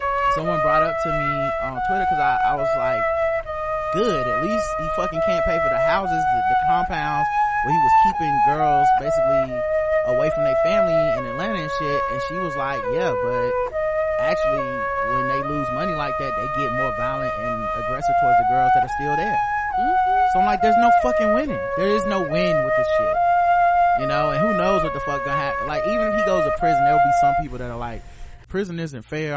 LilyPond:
\new Staff \with { instrumentName = "flute" } { \time 4/4 \tempo 4 = 70 cis''8 dis''8 e''4 fis''4 e''4 | dis''2 e''4 fis''4 | gis''4 a''8 gis''8 fis''8 e''8 dis''4 | e''4 cis''2 b'4 |
dis''4 cis''4 dis''2~ | dis''4 f''8 fis''8 gis''4 fis''4 | f''8 dis''8 cis''4 dis''4 f''4 | dis''4 cis''4 dis''4 f''4 | }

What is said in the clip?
someone brought up to me on twitter because I, I was like good at least he fucking can't pay for the houses the, the compounds where he was keeping girls basically away from their family in atlanta and shit. And she was like yeah but actually when they lose money like that they get more violent and aggressive towards the girls that are still there so i'm like there's no fucking winning. There is no win with this shit. You know and who knows what the fuck gonna happen. Like even if he goes to prison there will be some people that are like prison isn't fair.